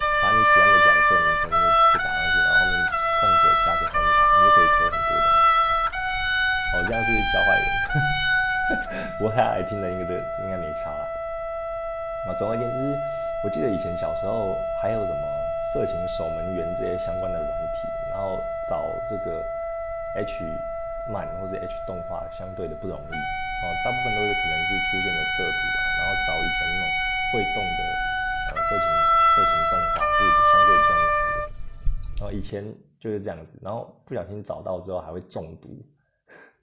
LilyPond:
\new Staff \with { instrumentName = "oboe" } { \time 4/4 \tempo 4 = 61 d''4. e''8 fis''4 e''4 | d''4 e''4 fis''4 g''4 | fis''4 e''2.~ | e''1~ |
e''1~ | e''2.~ e''8 fis''8~ | fis''1~ | fis''4 e''4. d''4. | }